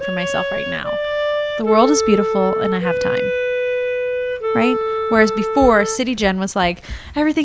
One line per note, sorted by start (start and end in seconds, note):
0.00 0.80 C#5
0.83 1.63 D5
1.63 2.81 A4
2.81 4.41 B4
4.41 6.01 A4